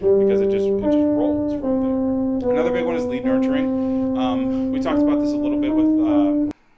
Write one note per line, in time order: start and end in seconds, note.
0.01 0.82 G3
0.82 1.62 D4
1.62 2.41 C4
2.41 3.22 B3
3.23 4.85 C4
4.89 5.67 D4
5.67 6.08 D#4
6.08 6.48 D4